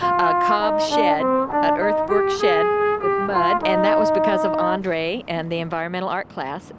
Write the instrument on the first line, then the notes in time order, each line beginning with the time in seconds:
trombone
0.00 F4
0.60 D#4
0.89 D4
1.18 C4
1.51 D4
1.79 D#4
2.08 G4
2.39 G#4
3.00 G4
3.33 F4
3.61 D#4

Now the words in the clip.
a cob shed, an earthwork shed with mud, and that was because of Andre and the environmental art class.